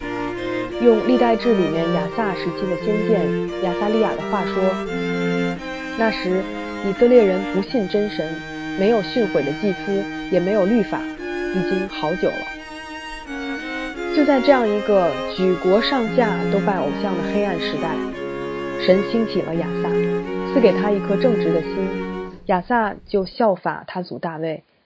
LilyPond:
<<
  \new Staff \with { instrumentName = "violin" } { \time 4/4 \tempo 4 = 86 ais'8 c''8 d''4 dis''8 d''8 c''4~ | c''4 d''4 e''4 f''4 | g''4 f''2 g''4~ | g''1 |
gis''4 g''4 ais''4 fis''4 | f''4 dis''4 f''2 | dis''2 cis''2 | gis'4 ais'4 gis'4 ais'4 | }
  \new Staff \with { instrumentName = "violin" } { \time 4/4 f'4 ais'2. | a'4 ais'2 a'4 | c''2 ais'2~ | ais'1~ |
ais'1 | gis'8 ais'8 c''4 cis''4 gis'4 | ais'4 gis'8 fis'8 f'2 | gis'4 fis'4 gis'4. fis'8 | }
  \new Staff \with { instrumentName = "viola" } { \time 4/4 d'8 dis'8 f'4 g'2 | f'2 g'4 c'4 | dis'2 d'4 dis'4~ | dis'1 |
f'4 dis'2 cis'8 dis'8 | f'8 fis'8 gis'2 cis'4~ | cis'4 c'4 gis2 | cis'1 | }
  \new Staff \with { instrumentName = "cello" } { \time 4/4 ais,4 ais8 a8 g8 f8 dis4 | f4 ais8 a8 g4 f4 | c'4 gis4 ais4 dis4~ | dis2. dis'4 |
d'4 dis'2 ais8 c'8 | cis'4 c'4 cis'4 f4 | g4 gis4 cis2 | f4 fis4 f4 fis4 | }
>>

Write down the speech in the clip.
用历代志里面亚萨时期的先见亚萨利亚的话说，那时以色列人不信真神，没有训诲的祭司，也没有律法，已经好久了。就在这样一个举国上下都拜偶像的黑暗时代，神兴起了亚萨，赐给他一颗正直的心。亚萨就效法他祖大卫，